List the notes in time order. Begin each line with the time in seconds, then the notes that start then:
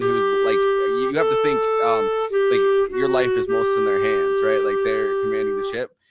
0.00 G4
1.15 A4
2.30 G4
2.89 F#4
3.45 G4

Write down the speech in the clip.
who's like you, you have to think um like your life is most in their hands, right? Like they're commanding the ship.